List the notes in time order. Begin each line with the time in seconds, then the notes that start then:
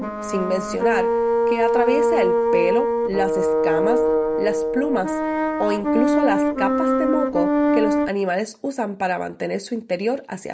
0.00 G#3
0.78 A#3
3.12 D#3
5.02 D#4
5.83 D4
6.54 C4
7.33 D4